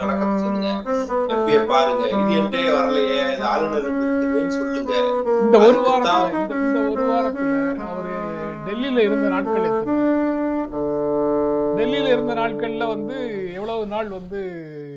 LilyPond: \new Staff \with { instrumentName = "bassoon" } { \time 4/4 \tempo 4 = 143 g2 c'8 b8 a4 | b4 g4 c'2 | gis4 cis'2~ cis'8 b8~ | b8 ais4 b4 e'8 dis'8 cis'8~ |
cis'8 c'4 cis'4 gis4.~ | gis4. cis'4 a4 d'8~ | d'4. d2~ d8~ | d1 | }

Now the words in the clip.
விளக்கத்தை சொல்லுங்க. எம்பியை பாருங்க. இது என்கிட்டே வரலையே இது ஆளுநரிடம் இருக்குதுன்னு சொல்லுங்க. இந்த ஒரு வாரத்துல இந்த இந்த ஒரு வாரத்துல அவரு டெல்லியில இருந்த நாட்கள் எத்தனை? டெல்லியில இருந்த நாட்கள்ல வந்து எவ்வளவு நாள் வந்து